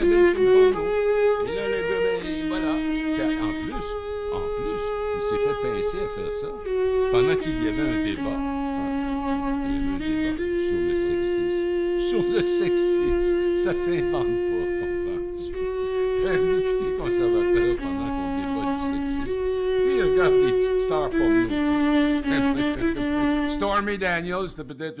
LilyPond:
\new Staff \with { instrumentName = "viola" } { \time 4/4 \tempo 4 = 81 f'8 fis'8 gis'4 ais'4 dis'4~ | dis'4 gis'2.~ | gis'4 fis'4 dis'4 cis'4~ | cis'4. dis'8 f'2~ |
f'1~ | f'4 fis'2 f'4 | cis'2 fis'2~ | fis'8 e'8 d'4 cis'8 d'16 e'16 d'4 | }